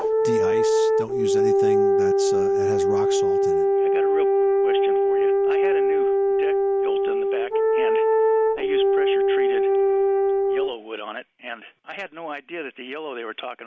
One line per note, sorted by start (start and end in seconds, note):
0.00 1.07 A4
1.08 7.50 G4
7.50 8.57 A4
8.58 10.72 G4